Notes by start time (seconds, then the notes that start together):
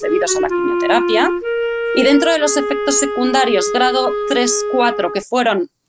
0.00 G#4
0.25 F#4
0.48 F4
1.41 A#4
2.39 G#4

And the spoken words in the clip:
debidos a la quimioterapia. Y dentro de los efectos secundarios grado 3-4, que fueron